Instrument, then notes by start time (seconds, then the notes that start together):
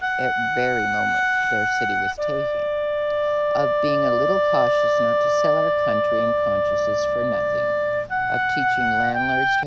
clarinet
0.00 F#5
2.17 D5
8.09 F#5
9.13 G5